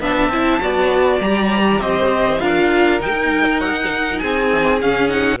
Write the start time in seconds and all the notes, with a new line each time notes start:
0.00 B3 D4 E5 A5
0.29 C4 E4
0.60 B3 F#4 D5
1.20 G3 G4 A#5
1.79 C4 C5 D#5
2.40 D4 F4 A#4 F5
2.99 D#4 G5
3.60 F#5
4.18 C4 G#4 G#5
4.81 C#4 F5
5.08 D#4 F#5